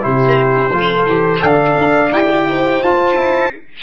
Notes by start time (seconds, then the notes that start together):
0.00 C3 E4 G4 C5
0.70 F3 F4 A4
1.06 E3 G4
1.39 D3 A4 D5 F5
1.77 D4
2.12 E4 G4 G5
2.49 C5
2.82 F4 A5
3.15 E4